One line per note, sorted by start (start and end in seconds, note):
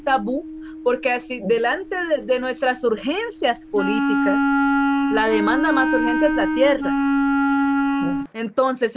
0.00 3.74 D#4
3.74 5.24 C#4
5.26 6.76 D#4
6.77 8.26 C#4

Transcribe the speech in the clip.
tabú porque así delante de, nuestras urgencias políticas, la demanda más urgente es la tierra. Entonces